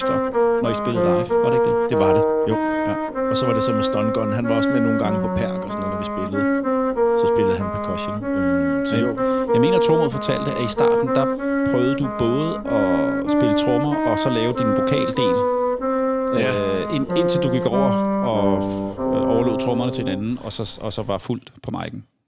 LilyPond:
\new Staff \with { instrumentName = "bassoon" } { \time 4/4 \tempo 4 = 95 c'8 ais8 gis8 f8 ais4 dis4 | dis'4 c'2 cis'4 | fis4 gis4 cis'8 c'8 ais4 | gis4 cis'4. c'8 ais4 |
gis4 ais8 c'8 cis'4 gis4 | cis'4 d'4 dis'4 c'4 | b4 c'4 gis4 f4 | g4 g,4 c2 | }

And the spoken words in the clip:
Stock, når I spillede live. Var det ikke det? Det var det, jo. Ja. Og så var det så med Stun Gun. Han var også med nogle gange på perk og sådan noget, når vi spillede. Så spillede han percussion. Øhm, så jo, Jeg mener, Tormod fortalte, at i starten, der prøvede du både at spille trommer, og så lave din vokaldel. Ja. Øh, ind, indtil du gik over og øh, overlod trommerne til en anden, og så, og så var fuldt på mic'en.